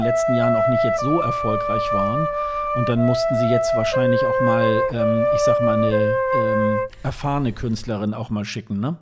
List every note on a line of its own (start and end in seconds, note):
0.00 0.97 E5
0.97 2.94 D5
2.95 3.92 E5
3.92 4.90 C5
4.94 5.91 D5
5.91 6.89 C5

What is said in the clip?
letzten Jahren auch nicht jetzt so erfolgreich waren. Und dann mussten sie jetzt wahrscheinlich auch mal, ähm, ich sag mal, eine ähm, erfahrene Künstlerin auch mal schicken, ne?